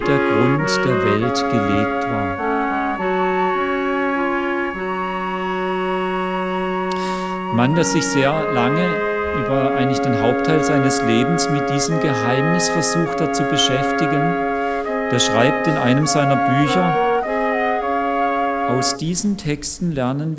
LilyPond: <<
  \new Staff \with { instrumentName = "flute" } { \time 4/4 \tempo 4 = 101 cis''4. dis''8 f''2 | fis''4 a''4 gis''2 | ais''1~ | ais''2 dis''2 |
f''1 | gis''2 f''2~ | f''4 gis''2 f''4 | fis''4 gis''8 fis''8 f''2 | }
  \new Staff \with { instrumentName = "trumpet" } { \time 4/4 gis'4 ais'8 c''8 cis''2~ | cis''1~ | cis''1~ | cis''4 ais'4 c''2 |
cis''1 | dis''2 cis''2~ | cis''4 dis''2 cis''4~ | cis''4 dis''4 cis''2 | }
  \new Staff \with { instrumentName = "clarinet" } { \time 4/4 f'4 fis'4 gis'2 | cis'4 fis'2 f'4 | fis'1~ | fis'4 cis'4 gis'2~ |
gis'1~ | gis'1~ | gis'1 | ais'4 gis'2. | }
  \new Staff \with { instrumentName = "bassoon" } { \time 4/4 cis'4 fis4 cis'2 | a8 gis8 fis4 cis'2 | fis1~ | fis2 gis2 |
cis'1 | c'2 cis'2~ | cis'4 c'2 cis'4 | c'8 ais8 c'4 cis'2 | }
>>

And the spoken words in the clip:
der Grund der Welt gelegt war. Ein Mann, der sich sehr lange über eigentlich den Hauptteil seines Lebens mit diesem Geheimnis versucht hat zu beschäftigen. Der schreibt in einem seiner Bücher, aus diesen Texten lernen